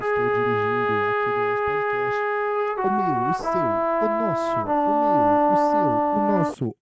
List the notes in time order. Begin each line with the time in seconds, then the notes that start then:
0.00 G#4
2.77 F#4
3.43 E4
4.66 D4